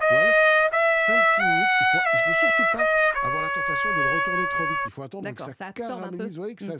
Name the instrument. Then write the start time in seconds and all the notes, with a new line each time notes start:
trumpet
0.00 D#5
0.72 E5
1.39 F#5
2.05 E5
2.78 D#5
3.14 C#5